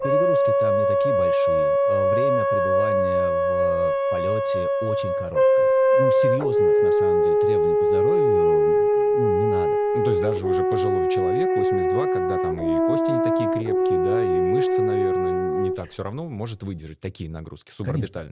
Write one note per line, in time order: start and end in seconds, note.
0.00 5.33 C#5
5.33 6.40 C5
6.41 10.42 G#4
10.42 12.56 F#4
12.57 13.65 E4
13.65 15.79 F#4